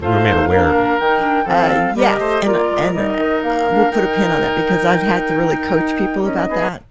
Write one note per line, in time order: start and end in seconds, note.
0.00 0.49 A3
0.00 0.25 F4
0.00 0.49 C5
0.00 0.99 F5
0.25 0.49 D#4
0.49 0.97 A#3
0.49 1.01 D4
0.49 1.44 A#4
0.99 1.45 D#3
0.99 1.19 D#4
0.99 1.47 G5
1.19 1.43 D4
1.44 1.93 F3
1.44 1.95 C4
1.44 1.92 A4
1.44 1.96 F5
1.95 2.18 G3
1.95 2.44 G4
1.95 2.19 A#4
1.95 2.43 D#5
2.18 2.42 A3
2.18 2.43 C5
2.43 2.68 A#3
2.43 2.92 F4
2.43 6.48 A#4
2.43 2.91 D5
2.70 2.93 G#3
2.93 3.16 G3
2.93 3.66 D#4
2.93 3.42 D#5
3.16 3.41 D#3
3.42 3.90 A#3
3.42 3.91 F5
3.66 3.91 D4
3.90 5.73 D#3
3.90 6.69 D#4
3.90 6.23 G5
5.74 6.22 D#4
6.22 6.47 C#4
6.22 6.69 D#5
6.48 6.69 B3
6.48 6.69 G#4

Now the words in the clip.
You were made aware of it. Uh, yes, and and uh, we'll put a pin on that because I've had to really coach people about that.